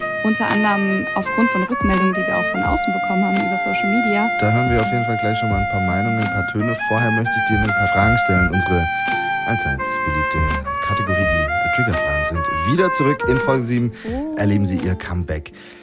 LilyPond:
\new Staff \with { instrumentName = "trumpet" } { \time 4/4 \tempo 4 = 141 dis''2. c''4 | cis''4 dis''4 f''2~ | f''1~ | f''2.~ f''8 dis''8 |
gis''4 g''4 f''2 | g''2. c''4~ | c''4 cis''4 dis''4 f''4 | dis''4 cis''4 c''4 ais'4 | }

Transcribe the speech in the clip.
unter anderem aufgrund von Rückmeldungen, die wir auch von außen bekommen haben über Social Media. Da hören wir auf jeden Fall gleich schon mal ein paar Meinungen, ein paar Töne. Vorher möchte ich dir ein paar Fragen stellen. Unsere allseits beliebte Kategorie, die Triggerfragen sind wieder zurück in Folge 7. Oh. Erleben Sie Ihr Comeback.